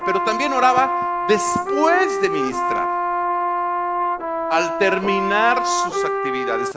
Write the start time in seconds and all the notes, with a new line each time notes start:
0.00 F4
1.66 G4
2.51 F4
4.19 E4
5.05 F4
5.92 G4